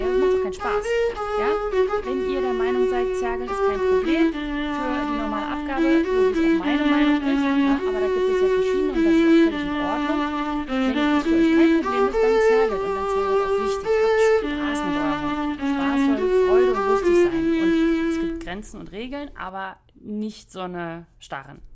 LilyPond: \new Staff \with { instrumentName = "viola" } { \time 4/4 \tempo 4 = 104 fis'4 gis'8 ais'8 gis'4 fis'16 gis'16 fis'8~ | fis'2 g'8 fis'8 e'8 d'8~ | d'2 e'8 fis'8 e'8 d'8~ | d'8 cis'4 fis'2 e'8~ |
e'8 d'2 c'8 d'8 e'8~ | e'8 g'8 a'4 g'2 | a'4 d'2 cis'4 | fis'4 g'8 f'8 e'2 | }